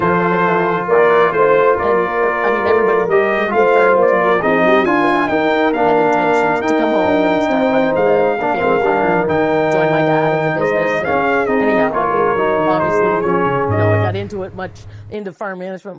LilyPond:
<<
  \new Staff \with { instrumentName = "trumpet" } { \time 4/4 \tempo 4 = 136 c''2 d''4 c''4 | d''2. dis''4 | f''4 d''4 dis''4 gis''4 | g''4 f''2 g''4~ |
g''2 f''2~ | f''4 g''2. | dis''4 f''4 dis''4 cis''4~ | cis''4 c''4 cis''4 dis''4 | }
  \new Staff \with { instrumentName = "horn" } { \time 4/4 a'2 ais'4 c''4 | ais'1 | c''4. ais'8 gis'8 g'8 f'4 | ais'1~ |
ais'4 c''2 ais'4~ | ais'1 | c''4 gis'2 ais'4~ | ais'4 gis'2. | }
  \new Staff \with { instrumentName = "trombone" } { \time 4/4 f'1~ | f'2. g'4 | f'2 dis'4 f'4 | dis'4 d'2 dis'4~ |
dis'2. d'8 c'8 | d'4 dis'2.~ | dis'4 cis'4 dis'4 f'4 | dis'2 cis'2 | }
  \new Staff \with { instrumentName = "tuba" } { \time 4/4 f2 ais4 a4 | ais2 a4 g4 | a4 ais4 c'4 d'4 | dis'4 ais2 dis'4 |
d'4 c'4 gis4 ais8 gis8 | g8 f8 dis2. | gis4 cis'4 c'4 ais8 gis8 | fis8 dis8 gis8 fis8 f8 cis8 gis,4 | }
>>